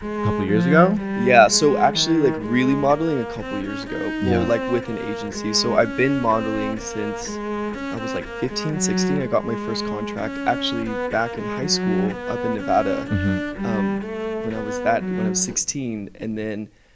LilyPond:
\new Staff \with { instrumentName = "cello" } { \time 4/4 \tempo 4 = 124 gis4 f4 g4 gis4 | dis4 gis4 ais4 c'8 cis'8 | dis'4 c'4 ais4 gis4 | cis'4 c'4 ais4 gis4 |
cis'8 c'8 ais8 gis8 fis4 gis4~ | gis4 cis'4. b8 ais8 gis8 | fis4 b4 cis'4 d'4 | g4 a4 b4 fis4 | }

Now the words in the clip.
a couple years ago. Yeah, so actually like really modeling a couple years ago. Well, Yeah. like with an agency. So I've been modeling since I was like 15, 16. I got my first contract actually back in high school up in Nevada. Mm-hmm. Um, when I was that when I was 16 and then